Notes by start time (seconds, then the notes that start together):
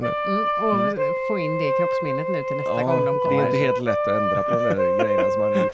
0.00 D5
0.96 C5
2.87 B4
3.84 D5
4.76 C5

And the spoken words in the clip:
nu. Mm, och få in det i kroppsminnet nu till nästa Ja, gång de det kommer. är inte helt lätt att ändra på de där grejerna som man har gjort